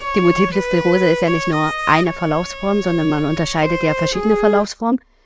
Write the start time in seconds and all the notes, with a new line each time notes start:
0.00 C#5
0.51 B4
1.27 C#5
1.52 D#5
2.04 C#5
3.61 C5
4.12 G#4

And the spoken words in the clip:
Die Multiple Sklerose ist ja nicht nur eine Verlaufsform, sondern man unterscheidet ja verschiedene Verlaufsformen.